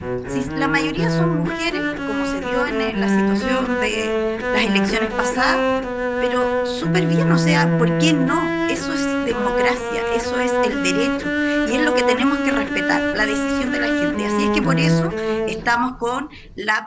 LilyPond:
\new Staff \with { instrumentName = "cello" } { \time 4/4 \tempo 4 = 123 b,8 cis8 dis4 e4 e'8 d'8 | cis'4 b8 a8 g4 c'8 b8 | a4 b8 g8 a8 b8 c'4 | b2 e2~ |
e4 e'4 cis'4 b4 | ais4 b4 cis'4 d'4 | b4 cis'4 d'4 cis'4 | d'4 gis4 e4 a4 | }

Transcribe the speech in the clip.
si la mayoría son mujeres, como se dio en la situación de las elecciones pasadas, pero súper bien, o sea, ¿por qué no? Eso es democracia, eso es el derecho y es lo que tenemos que respetar, la decisión de la gente. Así es que por eso estamos con la